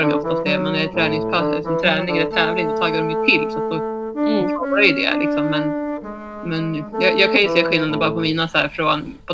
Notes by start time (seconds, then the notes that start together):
0.00 D3
0.22 E3
0.44 F#3
0.93 A2
1.37 D3
1.64 E3
1.83 F#3
2.06 D3
2.30 A3
4.13 D4
4.60 C#4
5.09 D4
6.02 G#3
6.91 A3
7.42 E3
7.87 A2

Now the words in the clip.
de ju oftast det. Men när det är träningspass, som träning eller tävling, då taggar de ju till. Så att då Mm. klarar ju det liksom. Men, men jag, jag kan ju se skillnaden bara på mina så här från på